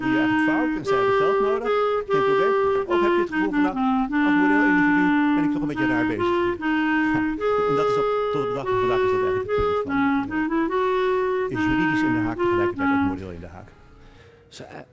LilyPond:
\new Staff \with { instrumentName = "clarinet" } { \time 4/4 \tempo 4 = 146 dis'2 g'2 | gis'4 g'2 f'4 | dis'8 d'8 c'4 d'2~ | d'2 dis'4 f'4 |
dis'2 gis'2~ | gis'4 fis'2 gis'4 | cis'4 dis'8 e'8 fis'2 | dis'2 f'4 cis'4 | }